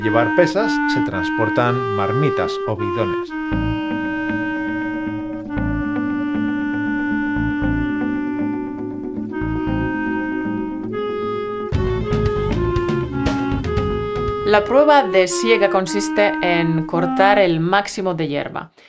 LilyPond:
\new Staff \with { instrumentName = "clarinet" } { \time 4/4 \tempo 4 = 110 dis'4 d'4 dis'4 g'4~ | g'4 f'4 dis'2~ | dis'2 d'2~ | d'1~ |
d'4 dis'2. | gis'4. fis'8 gis'4 f'4 | cis'4 gis'2~ gis'8 fis'8 | f'4 dis'2 c'4 | }